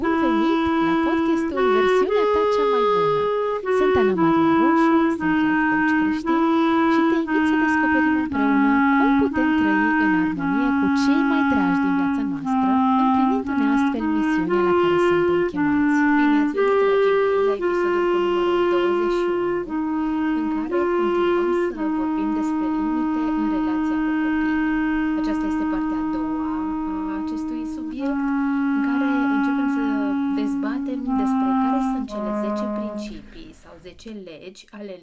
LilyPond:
\new Staff \with { instrumentName = "clarinet" } { \time 4/4 \tempo 4 = 58 e'4. fis'8 gis'4. fis'8 | e'4 dis'4 e'4 dis'4 | cis'4 dis'4 cis'2 | c'4 cis'8 dis'8 f'4 d'4 |
g'4 f'2 dis'4 | f'4 dis'2.~ | dis'2. cis'4~ | cis'2 c'4 gis4 | }